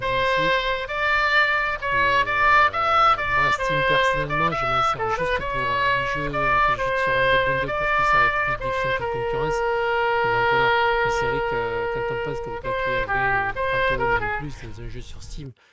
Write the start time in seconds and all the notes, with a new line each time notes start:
0.00 C5
0.88 D5
1.81 C#5
2.25 D5
2.72 E5
3.17 D5
3.58 C5
4.29 D5
4.51 E5
4.98 A4
5.17 B4
5.39 C#5
6.32 D5
6.77 C5
7.67 D5
8.59 C5
9.00 A#4
12.63 C5
13.07 G4
13.55 C5
13.98 A#4
14.20 G#4